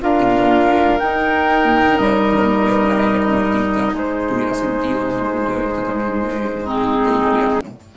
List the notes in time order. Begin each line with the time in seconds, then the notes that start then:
0.00 D4 F4 A#4 F5
0.99 D#4 G5
1.97 G3 D#5
3.93 G#3 G#4 C5
6.64 C4 D#4 G#4